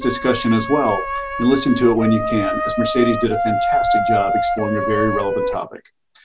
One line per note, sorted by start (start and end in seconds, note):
0.01 1.96 C#5
1.96 3.27 D#5
3.29 4.57 F5
4.57 5.22 C#5
5.22 5.54 B4